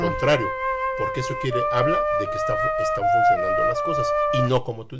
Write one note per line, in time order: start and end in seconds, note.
0.00 1.48 C5
1.49 2.24 D5
2.24 2.99 D#5
3.00 3.35 F5
3.35 3.73 D#5
3.73 4.48 D5